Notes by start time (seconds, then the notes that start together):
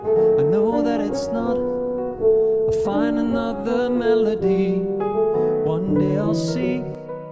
0.03 A3
0.72 D4
1.10 C#4
1.44 B3
2.20 A3
2.91 D4
3.30 C#4
3.67 B3
4.02 A3
4.40 G3
5.13 A3
5.87 D3
6.22 E3
6.60 F#3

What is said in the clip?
I know that it's not. I'll find another melody. One day I'll see.